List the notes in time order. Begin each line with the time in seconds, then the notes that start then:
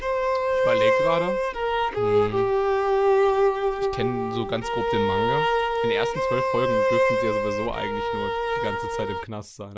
0.00 C5
1.53 A#4
1.94 G#4
2.31 G4
4.60 A#4
6.14 C5
7.73 A#4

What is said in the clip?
Ich überlege gerade. Hm. Ich kenne so ganz grob den Manga. In den ersten zwölf Folgen dürften sie ja sowieso eigentlich nur die ganze Zeit im Knast sein.